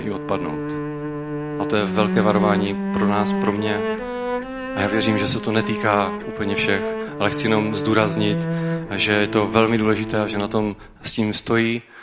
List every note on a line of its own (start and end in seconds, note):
0.00 1.76 D3
1.77 2.65 F#3
2.67 3.55 G3
3.55 3.98 A3
3.98 4.42 B3
4.42 5.30 C4
5.32 6.20 G#3
6.22 7.07 A3
7.07 7.95 D3
7.99 8.85 E3
8.85 10.62 A2